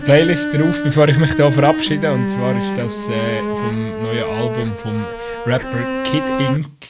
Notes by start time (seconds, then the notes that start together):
0.00 D4
0.94 D#4
1.86 G3
2.81 G#3
3.73 A3
4.66 A#3
5.62 C4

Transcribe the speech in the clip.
Playlist drauf, bevor ich mich hier verabschiede. Und zwar ist das äh, vom neuen Album vom Rapper Kid Inc.